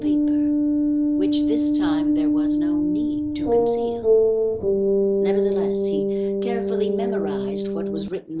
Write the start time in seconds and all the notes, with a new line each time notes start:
0.00 D4
3.46 A#3
4.01 A3
4.61 G3